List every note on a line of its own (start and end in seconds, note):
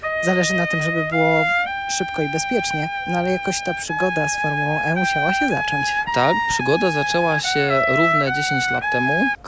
0.02 1.11 D#5
1.11 1.65 F5
1.65 3.86 G5
3.87 4.95 G#5
4.95 5.50 G5
5.50 6.05 G#5
6.06 6.59 A#5
6.59 7.41 G#5
7.43 7.69 F#5
7.69 8.24 E5
8.25 8.80 F#5
8.81 9.35 G#5